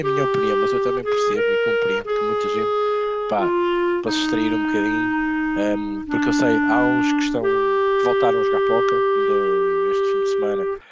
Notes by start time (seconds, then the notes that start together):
0.02 G4
1.03 G#4
1.35 A#4
2.04 G#4
3.38 F4
4.03 D#4
6.06 D4
7.40 G4